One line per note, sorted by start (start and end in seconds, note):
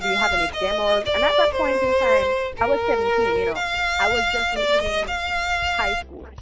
0.00 0.50 F5
0.53 1.03 D#5
1.05 1.51 D5
1.51 2.52 C5
2.56 3.55 A#4
3.55 4.55 F5
4.55 4.80 D5
4.80 5.05 D#5
5.07 6.03 F5